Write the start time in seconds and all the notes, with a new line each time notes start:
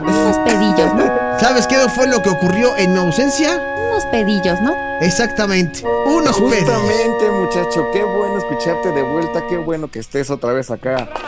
0.00 D#4 F#4 D#5 A#5
0.96 B3 G#5
1.95 C#4 F4 C#5
5.82 A#3 D5 A#5
6.30 G3
6.80 A#3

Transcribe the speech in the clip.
Unos pedillos, ¿no? ¿Sabes qué fue lo que ocurrió en mi ausencia? Unos pedillos, ¿no? Exactamente. Unos pedos. Justamente, muchacho, qué bueno escucharte de vuelta, qué bueno que estés otra vez acá